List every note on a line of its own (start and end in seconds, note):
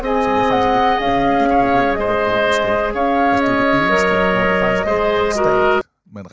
0.00 0.97 C4
0.00 3.89 G#4
0.00 1.48 D#5
0.00 0.50 G#5
0.50 0.99 F#5
0.99 1.96 C#4
0.99 1.94 F5
1.49 1.98 C#5
1.94 2.94 G#3
1.94 2.94 C5
1.94 2.91 D#5
2.94 3.91 C#4
2.94 4.85 C#5
2.94 3.41 F5
3.41 5.81 D#5
3.89 4.84 F#3
3.89 4.85 A#4
4.84 5.81 G#3
4.84 5.35 G#4
4.84 5.34 C5
5.35 5.81 F#4
5.35 5.81 A#4